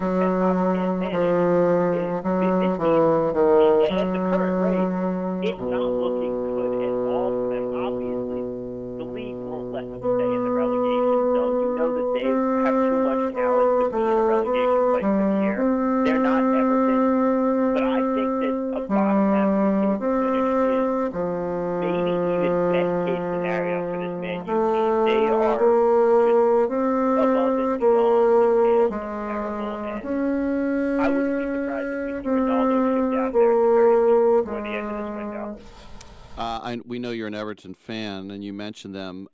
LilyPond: \new Staff \with { instrumentName = "bassoon" } { \time 4/4 \tempo 4 = 54 fis4 f4 fis8 e8 dis8 fis8~ | fis4 b,2.~ | b,4 b2 c'4 | b8 a8 b8 g8 c'2~ |
c'4 g4 c'4 f4~ | f2 a4 ais4 | c'4 ais4 gis4 cis'4~ | cis'4 c'4 ais4 gis4 | }